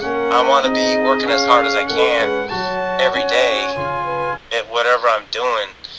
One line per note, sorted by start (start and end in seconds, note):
0.00 0.62 A#3
0.00 0.62 C#4
0.00 0.63 A#4
0.00 0.63 F#5
0.62 1.24 C4
0.62 1.22 D#4
0.62 1.87 G#4
0.62 1.26 D#5
1.22 2.47 C#4
1.22 1.86 C#4
1.22 1.86 F5
1.86 2.20 A3
1.86 2.17 A4
1.86 2.49 F#5
2.17 2.51 G#3
2.17 2.49 B4
2.49 3.14 F#3
2.49 3.75 F#4
2.49 4.04 C#5
2.49 3.11 A5
3.13 3.76 C#4
3.13 4.38 G#5
3.75 4.38 C#3
3.75 4.38 F4
4.04 4.35 B4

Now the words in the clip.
I want to be working as hard as I can every day at whatever I'm doing,